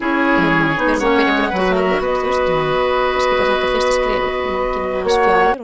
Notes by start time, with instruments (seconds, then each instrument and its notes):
0.00 bassoon C#4, clarinet E4, oboe G#4, flute C#5
0.76 bassoon B3, clarinet D#4
0.98 bassoon A#3, clarinet C#4, oboe C#5, flute F#5
1.26 bassoon G#3
1.49 bassoon F#3, clarinet F#4, oboe B4
1.75 oboe A#4, flute E5
1.99 bassoon B3, oboe B4, flute D#5
5.03 bassoon A#3, oboe C#5, flute F#5